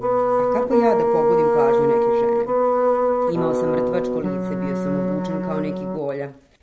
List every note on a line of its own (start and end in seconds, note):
0.00 0.66 B3
0.69 2.45 A#3
2.45 3.33 B3
3.33 4.21 B2
4.22 5.98 F#3